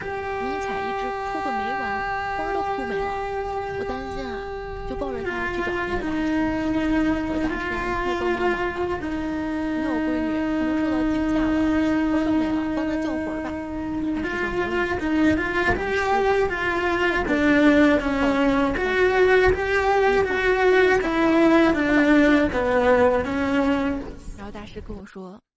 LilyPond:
\new Staff \with { instrumentName = "cello" } { \time 4/4 \tempo 4 = 80 g'1~ | g'2. f'4 | dis'2 f'2 | dis'1~ |
dis'2. f'4 | dis'8 f'8 g'4 f'4 d'4 | cis'4 fis'4 g'4 fis'4 | e'4 d'4 b4 cis'4 | }